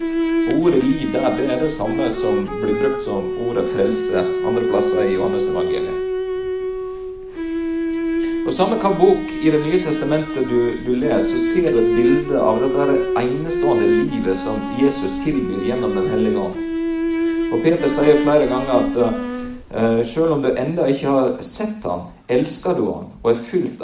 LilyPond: \new Staff \with { instrumentName = "viola" } { \time 4/4 \tempo 4 = 98 e'4 dis'2 e'8 fis'8 | gis'4 fis'2.~ | fis'1 | e'2 dis'2~ |
dis'2 e'4 f'4 | fis'2 f'4 cis'4~ | cis'4 fis'2 e'4~ | e'4 d'4 cis'4 b4 | }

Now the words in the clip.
Og Ordet 'liv' der, det er det samme som blir brukt som ordet 'frelse' andre plasser i Johannes evangeliet. Og Samme hva bok i Det nye testamentet du, du leser, så ser du et bilde av dette enestående livet som Jesus tilbyr gjennom Den hellige ånd. Og Peter sier flere ganger at uh, selv om du enda ikke har sett han, elsker du han og er fylt